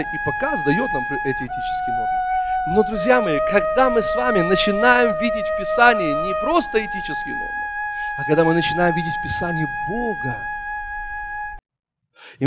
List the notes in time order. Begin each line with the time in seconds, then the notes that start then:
0.00 G#5
1.47 F#5
2.92 D#5
6.55 G#5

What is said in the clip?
и показ дает нам эти этические нормы. Но, друзья мои, когда мы с вами начинаем видеть в Писании не просто этические нормы, а когда мы начинаем видеть в Писании Бога, и